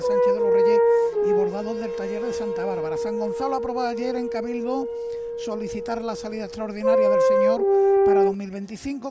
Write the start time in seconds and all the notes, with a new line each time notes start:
0.00 B4
0.37 A#4
1.12 G#4
1.50 A#4
6.81 C5
7.56 G4